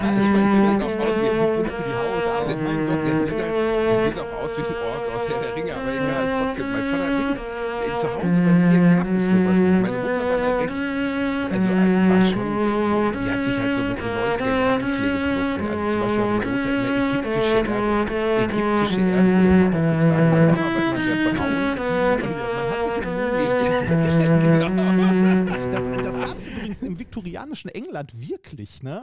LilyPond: \new Staff \with { instrumentName = "cello" } { \time 4/4 \tempo 4 = 73 g4 a4 ais4 dis4 | a4 ais2 c'4 | cis'4 ais4 f4 fis4 | b4 cis'4 fis4 gis4 |
cis'4 ais8 c'8 cis'4 gis4 | cis'4 a8 gis8 a8 gis8 fis4 | e4 e'8 dis'8 cis'8 b8 ais4 | b4 e4 fis4 b,4 | }